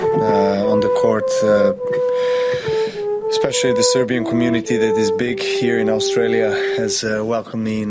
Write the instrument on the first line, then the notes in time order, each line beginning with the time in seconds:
horn
0.00 A4
0.59 B4
1.18 C5
1.77 B4
2.62 A4
2.93 G#4
3.20 A4
3.50 B4
4.09 E4
4.64 A4
5.26 G4